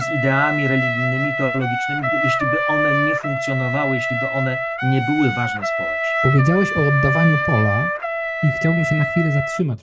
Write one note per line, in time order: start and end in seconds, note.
0.00 1.60 E5
1.60 2.00 F#5
2.02 2.39 E5
2.39 3.19 D5
3.23 4.78 E5
4.78 5.58 F#5
5.61 6.38 E5
6.38 7.98 D5
8.01 9.61 E5